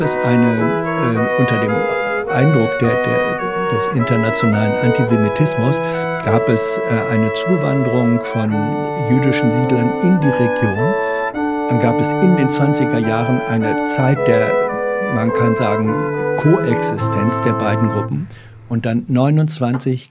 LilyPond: <<
  \new Staff \with { instrumentName = "trumpet" } { \time 4/4 \tempo 4 = 106 b'4. cis''8 dis''4 f''4 | fis''4 dis''4 cis''4 e''4 | fis''4 gis''4. fis''8 e''4~ | e''2~ e''8 fis''16 g''16 fis''4~ |
fis''2 gis''4 a''4 | fis''2. g''4 | fis''4 e''4 d''4 c''4 | b'2 a'2 | }
  \new Staff \with { instrumentName = "horn" } { \time 4/4 fis'4 gis'8 ais'8 b'2 | cis''4 b'4 ais'4 gis'8 ais'8 | b'2. cis''4~ | cis''2. a'4~ |
a'2 b'4 cis''4 | a'1~ | a'4 b'2~ b'8 a'8~ | a'4 gis'4 e'2 | }
  \new Staff \with { instrumentName = "trombone" } { \time 4/4 dis'4 e'4 fis'4 gis'4 | fis'2. e'4 | dis'4 e'2.~ | e'2. d'4~ |
d'2. e'4 | d'2. e'4 | d'4 b2 c'8 e'8 | f'8 b8 e'8 d'8 c'2 | }
  \new Staff \with { instrumentName = "tuba" } { \time 4/4 b4 e4 b4 ais8 gis8 | ais4 b4 fis4 cis'4 | b8 a8 gis8 fis8 e4 a4~ | a2. d4 |
d'4 c'4 b4 a4 | d'4 d4 d'4 cis'4 | d'4 gis2 a4 | d4 e4 a,2 | }
>>